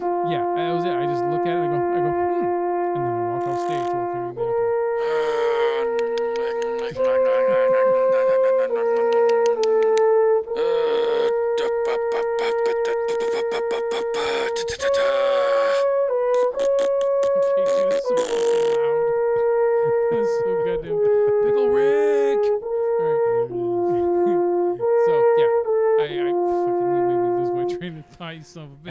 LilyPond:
\new Staff \with { instrumentName = "horn" } { \time 4/4 \tempo 4 = 69 f'1~ | f'4 ais'2. | c''2 ais'4 a'4 | ais'1~ |
ais'4 cis''4. b'8 cis''4~ | cis''8. b'16 ais'2. | gis'2 ais'4 f'4~ | f'8 ais'4 a'8 f'2 | }